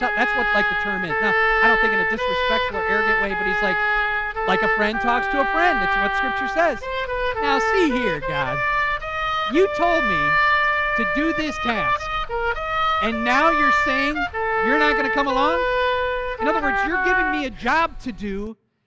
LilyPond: \new Staff \with { instrumentName = "oboe" } { \time 4/4 \tempo 4 = 110 gis'2 a'2 | b'4 a'4 gis'2 | a'4 g'2.~ | g'8 c''8 b'8 a'4 b'8 c''8 d''8~ |
d''8 dis''4 d''2~ d''8~ | d''4 dis''8 d''8 dis''8 ais'8 dis''4 | d''2 f''16 a'4.~ a'16 | b'2 a'8 g'8 fis'4 | }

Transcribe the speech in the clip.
how, that's what like the term is. Now, I don't think in a disrespectful or arrogant way, but he's like, like a friend talks to a friend. It's what Scripture says. Now, see here, God. You told me to do this task, and now you're saying you're not going to come along? In other words, you're giving me a job to do.